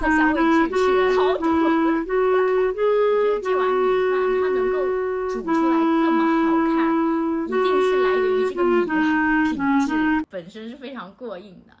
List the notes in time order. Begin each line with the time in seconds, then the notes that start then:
0.01 D#4
0.34 E4
0.69 F#4
1.38 E4
2.05 F#4
2.74 G#4
3.42 F#4
5.44 E4
7.48 F#4
8.54 F4
8.86 D#4
9.55 C#4
9.86 D#4